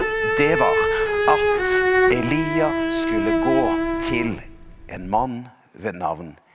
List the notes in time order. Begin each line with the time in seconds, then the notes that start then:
0.00 A4
1.06 G#4
1.58 F#4
2.12 E4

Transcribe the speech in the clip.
det var at Elia skulle gå til en mann ved navn